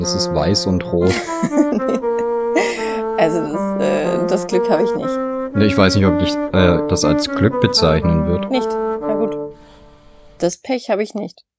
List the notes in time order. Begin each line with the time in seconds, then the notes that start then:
0.00 F3
0.99 F4
1.25 E4
1.49 D4
1.77 C4
2.00 A#3
2.75 A3
3.52 G3
4.02 F3
4.50 A#3
5.00 C4
5.52 C#4
6.01 D4
6.51 D3
7.00 D4
7.25 C#4
7.50 B3
7.75 A3
8.00 G3
8.52 A3
8.99 D3